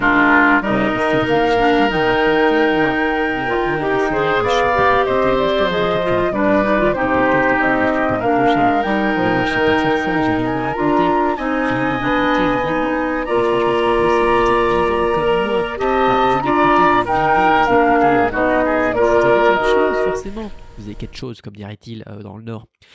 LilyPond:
<<
  \new Staff \with { instrumentName = "flute" } { \time 4/4 \tempo 4 = 95 ais'4 dis''4 f''4 g''4~ | g''2. f''4 | dis''8 d''8 dis''4 d''4 c''4 | dis''4 f''4 g''2~ |
g''8 gis''8 ais''4 gis''2~ | gis''4 ais''2.~ | ais''4 a''4 ais''4 g''4 | f''4 dis''4 d''4 dis''4 | }
  \new Staff \with { instrumentName = "oboe" } { \time 4/4 f'4 ais'2.~ | ais'2~ ais'8 c''8 d''4 | c''2 b'4 g'4~ | g'4 ais'2.~ |
ais'2 dis''2~ | dis''4 d''2.~ | d''4 dis''4 d''4 ais'4~ | ais'8 gis'8 fis'8 gis'8 ais'2 | }
  \new Staff \with { instrumentName = "clarinet" } { \time 4/4 d'4 dis'4. d'8 dis'4~ | dis'4. f'8 g'8 gis'4 g'8~ | g'4 gis'8 f'8 d'8 dis'16 f'16 dis'4~ | dis'4 d'4 dis'2~ |
dis'4 f'4 dis'4 d'4 | dis'4 f'2. | ais'4 g'4 f'4 dis'4 | d'4 dis'4 f'4 fis'4 | }
  \new Staff \with { instrumentName = "bassoon" } { \time 4/4 gis4 g8 dis8 ais4 dis4~ | dis2 dis'4 b4 | c'4 f4 g4 c4 | c'4 ais8 gis8 g8 f8 dis4 |
dis'4 d'4 c'4 b4~ | b4 ais2.~ | ais4 c'4 d'4 dis'4 | ais4 b4 ais4 dis4 | }
>>